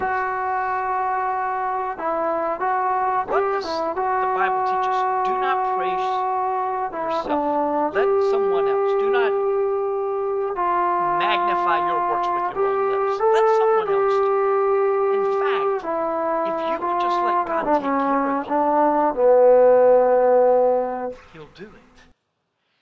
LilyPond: \new Staff \with { instrumentName = "trombone" } { \time 4/4 \tempo 4 = 91 fis'2. e'4 | fis'4 g'8 e'8 fis'2~ | fis'2~ fis'8 e'8 d'4 | g'1 |
f'2. g'4 | a'4 g'2. | e'4. f'4 e'16 d'16 cis'4 | d'4 b2. | }